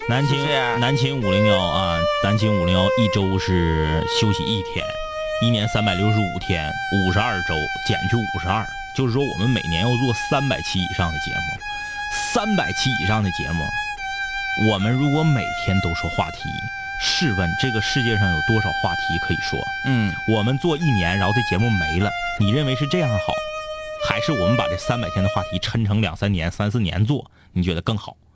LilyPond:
\new Staff \with { instrumentName = "violin" } { \time 4/4 \tempo 4 = 75 ais'4. c''8 d''4 c''4 | ais'2 dis''4 f''4 | g''2.~ g''8 gis''8~ | gis''4. g''4 gis''4 g''8~ |
g''8 gis''4 g''4 f''4.~ | f''8 g''2.~ g''8~ | g''2 gis''4 g''8 f''8 | dis''2 d''4 dis''4 | }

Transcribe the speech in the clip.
南秦南秦五零幺啊，南秦五零幺一周是休息一天，一年三百六十五天，五十二周减去五十二，就是说我们每年要做三百期以上的节目，三百期以上的节目，我们如果每天都说话题，试问这个世界上有多少话题可以说？嗯，我们做一年，然后这节目没了，你认为是这样好，还是我们把这三百天的话题抻成两三年、三四年做，你觉得更好？